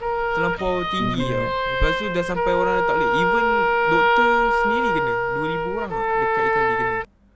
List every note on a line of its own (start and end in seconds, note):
0.00 0.58 A#4
0.58 1.17 D#5
1.18 2.35 C5
2.35 5.88 A#4
5.89 7.05 A4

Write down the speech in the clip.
terlampau tinggi Tinggi tau. Lepas tu dah sampai orang dah tak boleh. Even doktor sendiri kena. 2000 orang ah dekat Itali kena.